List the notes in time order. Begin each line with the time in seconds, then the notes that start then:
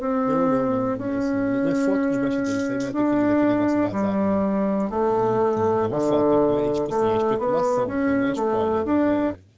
0.00 C4
0.98 C#4
2.92 D4
3.92 G3
4.90 A3
5.90 D3
6.89 A3
7.38 B3
7.86 C#4
8.35 A3
8.84 D4